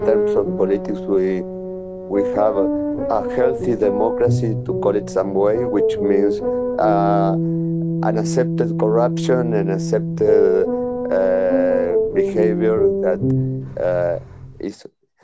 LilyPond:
\new Staff \with { instrumentName = "tuba" } { \time 4/4 \tempo 4 = 141 gis4 fis2.~ | fis4 b8 cis'8 d'4 cis'8 b8 | ais8 fis8 b4 b,4 fis4~ | fis4 b8 a8 gis4 b4 |
e1~ | e1 | a4 b2 c'8 b8 | a8 g8 f4 g4 c4 | }